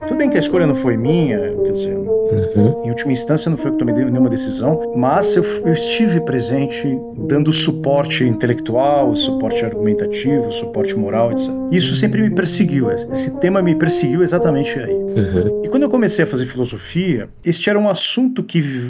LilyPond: \new Staff \with { instrumentName = "tuba" } { \time 4/4 \tempo 4 = 117 dis'8 d'8 c'4 ais8 gis8 g4 | a4 ais2 dis'8 d'8 | c'4 ais4 gis4 ais4~ | ais2 dis2 |
dis'4. d'8 c'8 ais8 gis4 | ais4 g4 c'4 c4 | f4 ais8 c'8 cis'8 dis'8 f'4 | ais4 g4 gis2 | }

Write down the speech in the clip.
Tudo bem que a escolha não foi minha, quer dizer, uhum. em última instância não foi eu que tomei nenhuma decisão, mas eu, eu estive presente dando suporte intelectual, suporte argumentativo, suporte moral, etc. Isso sempre me perseguiu, esse tema me perseguiu exatamente aí. Uhum. E quando eu comecei a fazer filosofia, este era um assunto que